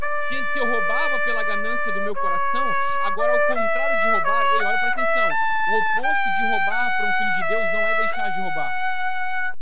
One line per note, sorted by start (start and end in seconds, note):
0.01 2.13 D5
2.14 3.18 C#5
3.18 3.53 D5
3.55 4.24 E5
4.24 4.59 C#5
4.59 4.94 F#5
4.96 5.30 E5
5.30 6.00 A5
6.02 6.71 G5
6.71 7.41 F#5
7.41 8.12 E5
8.12 9.54 F#5